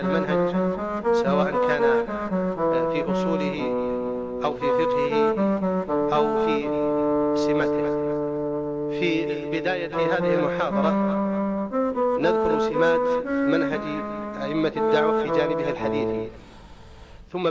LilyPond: \new Staff \with { instrumentName = "bassoon" } { \time 4/4 \tempo 4 = 118 fis8 f8 fis8 gis8 ais8 fis8 b8 ais8 | gis8 fis8 e4 fis4 b,4~ | b,4 b4 a8 g8 fis8 d8 | a4 d2.~ |
d2.~ d8 e8 | f4 g2 c'8 b8 | a4 b4 cis'4 gis4~ | gis4 a4 e4 a,4 | }